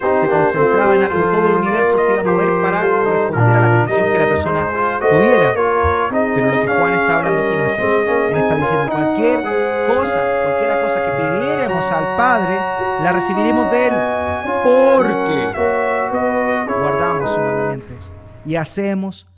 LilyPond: <<
  \new Staff \with { instrumentName = "trumpet" } { \time 4/4 \tempo 4 = 108 c''2. d''8 dis''8 | c''2 ais'4 dis''4 | c''4 dis''4 cis''4 dis''4 | f''4 dis''2 gis''4 |
fis''2 f''2~ | f''8 fis''8 ais''2.~ | ais''4 gis''2 fis''4 | e''4 dis''4 cis''4 b'4 | }
  \new Staff \with { instrumentName = "horn" } { \time 4/4 g'4 f'8 g'8 a'4 ais'4~ | ais'4 a'4 f'4 ais'4 | gis'4 c''4 ais'4 gis'4~ | gis'4 ais'4 gis'4. ais'8 |
dis''8 cis''8 c''4 cis''2~ | cis''1 | dis''2 cis''8 b'8 ais'4 | cis''4 b'4 gis'2 | }
  \new Staff \with { instrumentName = "trombone" } { \time 4/4 dis'8 d'8 c'4 f'2 | g'4 f'8 dis'8 d'4 dis'4~ | dis'8 f'8 fis'4 f'4 dis'4 | cis'2 c'8 cis'8 dis'8 f'8 |
dis'4 gis'2.~ | gis'4 fis'2.~ | fis'2 f'4 cis'4 | fis'2 e'4 dis'4 | }
  \new Staff \with { instrumentName = "tuba" } { \time 4/4 c'8 ais8 a8 g8 f4 ais4 | f4 g4 ais,4 g4 | gis4 a4 ais4 c'4 | cis'4 g4 gis8 ais8 c'8 cis'8 |
dis'4 gis4 cis'2 | cis4 fis2 fis'8 f'8 | dis'8 cis'8 b4 cis'4 fis4 | ais4 b4 cis'4 gis4 | }
>>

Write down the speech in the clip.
se concentraba en algo, todo el universo se iba a mover para responder a la petición que la persona tuviera. Pero lo que Juan está hablando aquí no es eso. Él está diciendo cualquier cosa, cualquiera cosa que pidiéramos al Padre, la recibiremos de Él porque guardamos sus mandamientos y hacemos